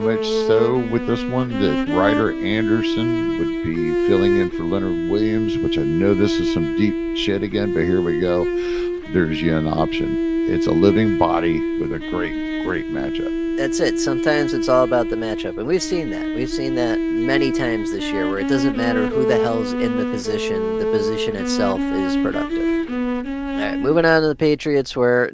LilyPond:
\new Staff \with { instrumentName = "viola" } { \time 4/4 \tempo 4 = 80 a4 b4 c'8 d'8 e'4~ | e'4 f'4 e'2~ | e'2 f'2 | dis'4 e'2. |
dis'4 e'2.~ | e'4 dis'4 e'2 | d'8 cis'8 b8 a8 b4 a4~ | a8 b8 cis'8. d'16 e'8 b8 cis'4 | }